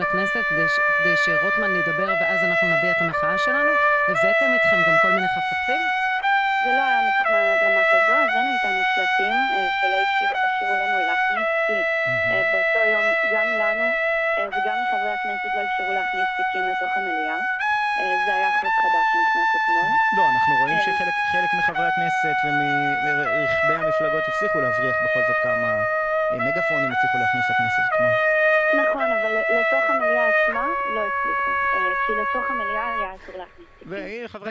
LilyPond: \new Staff \with { instrumentName = "trumpet" } { \time 4/4 \tempo 4 = 58 d''2 e''4 d''4 | e''4 fis''4 g''4 e''4 | fis''4 g''4 fis''4 e''4~ | e''2 fis''2~ |
fis''4 gis''4 a''2 | gis''4 fis''4. e''8 dis''4~ | dis''4. e''8 fis''4 dis''4 | e''4 dis''8 cis''2~ cis''8 | }